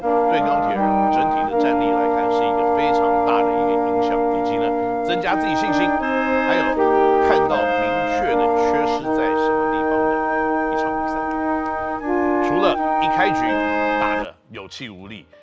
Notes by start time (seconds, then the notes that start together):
0.00 A#3 D4 A#4 F5
0.38 G#3
0.73 G3 D#4 G5
1.12 G#3
1.49 A#3 D4 F5
5.24 D#4 G5
5.64 D4
5.99 C4 C5 G#5
6.74 A#3 G4 G5
7.49 G#3 C5 F5
8.24 A#3 D4 A#4
9.00 D#3 D#4 G5
11.25 D#4
11.99 D4 F4 G#5
12.73 D#4 G5
13.46 G#3 C5 G#5